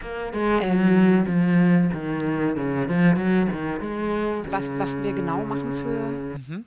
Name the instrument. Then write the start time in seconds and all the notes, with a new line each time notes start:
cello
0.01 A#3
0.33 G#3
0.62 F#3
1.26 F3
1.93 D#3
2.56 C#3
2.88 F3
3.15 F#3
3.52 D#3
3.80 G#3
4.47 C#3